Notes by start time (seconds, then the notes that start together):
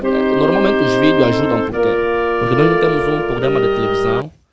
0.00 C4 D#4 G4 C5
1.29 A4
1.71 A#3 F4 A#4 D5
2.53 A3
3.37 G3 G4 D#5